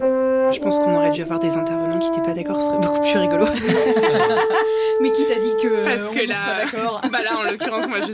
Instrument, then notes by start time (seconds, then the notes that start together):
horn
0.00 C4
0.59 D4
1.21 E4
2.39 D4
3.61 A4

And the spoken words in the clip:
Je pense qu'on aurait dû avoir des intervenants qui n'étaient pas d'accord, ce serait beaucoup plus rigolo. Mais qui t'a dit que Parce que là, d'accord bah là, en l'occurrence, moi, je